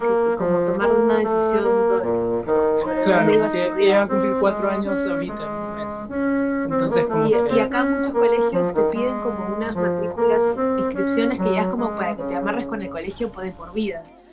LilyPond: \new Staff \with { instrumentName = "bassoon" } { \time 4/4 \tempo 4 = 148 ais4 f4 ais4 a4 | ais4 ais,4 dis4 dis'4~ | dis'2 c'4 gis4 | cis'4 gis2 cis'4~ |
cis'8 c'8 ais8 a8 ais8 c'8 cis'4 | ais4 f8 dis8 gis2 | f4 ais4 c'4 cis'4 | fis4 gis4 cis2 | }